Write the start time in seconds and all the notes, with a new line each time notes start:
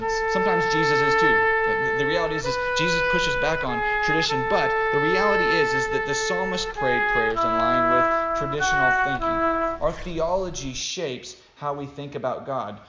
0.00 A4
2.44 B4
3.67 G#4
4.28 A4
6.75 G#4
7.34 E4
8.58 F#4
9.19 E4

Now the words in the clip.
It's, sometimes Jesus is too. The, the, reality is, is Jesus pushes back on tradition, but the reality is, is that the psalmist prayed prayers in line with traditional thinking. Our theology shapes how we think about God.